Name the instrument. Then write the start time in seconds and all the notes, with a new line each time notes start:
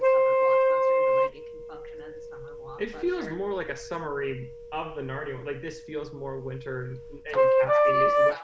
saxophone
0.00 C5
1.29 A#4
7.34 C5
7.66 D5